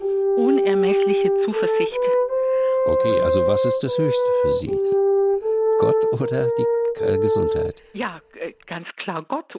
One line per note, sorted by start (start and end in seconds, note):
0.00 1.52 G4
1.52 1.91 A4
1.91 2.28 B4
2.28 3.84 C5
3.85 4.63 B4
4.66 5.41 G4
5.41 6.19 A4
6.20 6.96 A#4
6.96 7.74 A4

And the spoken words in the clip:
unermessliche Zuversicht. Okay, und, also was ist das Höchste für Sie? Gott oder die Gesundheit? Ja, äh, ganz klar Gott.